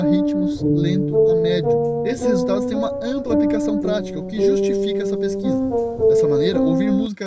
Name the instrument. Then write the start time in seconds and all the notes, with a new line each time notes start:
tuba
0.00 D4
0.60 D3
1.11 A3
1.63 A#3
2.20 B3
2.72 C#4
3.29 D4
3.82 F#3
4.37 G3
5.43 C4
5.70 A#3
5.98 A3
6.53 C4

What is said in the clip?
ritmos lento a médio. Esses resultados têm uma ampla aplicação prática, o que justifica essa pesquisa. Dessa maneira, ouvir música